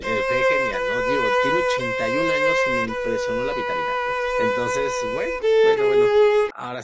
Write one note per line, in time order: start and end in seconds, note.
0.02 0.72 C5
0.72 1.78 B4
1.78 2.87 C5
2.87 5.40 B4
5.42 5.77 A4
5.77 6.49 G#4